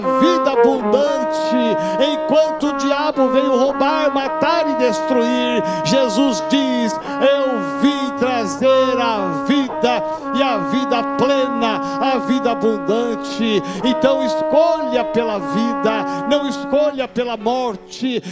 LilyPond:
\new Staff \with { instrumentName = "trombone" } { \time 4/4 \tempo 4 = 113 c'4 ais8 gis8 dis'2~ | dis'4 cis'4 c'4 cis'4 | dis'1~ | dis'4~ dis'16 cis'2~ cis'8.~ |
cis'16 c'4 cis'4 dis'4 cis'8.~ | cis'1~ | cis'2 dis'2~ | dis'4 cis'2. | }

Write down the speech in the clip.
vida abundante. Enquanto o diabo veio roubar, matar e destruir, Jesus diz: Eu vim trazer a vida e a vida plena, a vida abundante. Então escolha pela vida, não escolha pela morte,